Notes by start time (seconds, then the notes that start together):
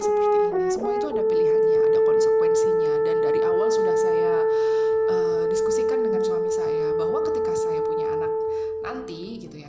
0.00 G#4
0.52 F#4
0.82 G#4
1.10 A4